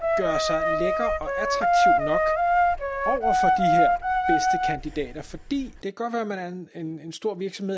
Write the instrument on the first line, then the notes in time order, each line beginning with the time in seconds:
flute
0.00 E5
0.20 D#5
1.24 C#5
1.61 F5
1.99 D#5
2.36 F5
2.79 C#5
3.19 F#5
3.58 F5
4.01 F#5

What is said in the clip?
gøre sig lækker og attraktiv nok over for de her bedste kandidater, fordi det kan godt være, at man er en, en, en stor virksomhed,